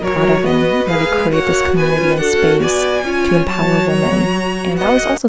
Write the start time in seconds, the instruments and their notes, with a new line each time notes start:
0.00 cello F#3, viola F#4, violin A#4 C#5
0.42 cello B3, violin B4 D#5
0.87 cello A#3, viola G#4, violin F5
1.09 cello G#3
1.30 cello A#3, viola F#4, violin C#5 F#5
1.74 cello B3, violin B4 G#5
1.96 cello C#4, viola F4
2.16 cello D4, viola F#4, violin A4 F#5
2.36 cello C#4
2.60 cello B3, violin D5 G#5
3.03 cello C#4, viola F4, violin C#5
3.46 cello F#3, viola F#4, violin A5
3.89 violin A#5
4.76 cello B3, violin D#5 F#5
4.98 cello A#3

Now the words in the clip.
product and really create this community and space to empower women. And that was also